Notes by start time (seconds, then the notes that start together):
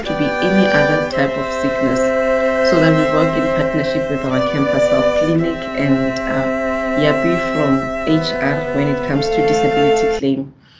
0.00 B3 G4 D5 G5
1.10 C4 C5 E5
4.30 B3 D5
5.38 C4 C5 E5
8.06 B3
9.12 A3 A4 F5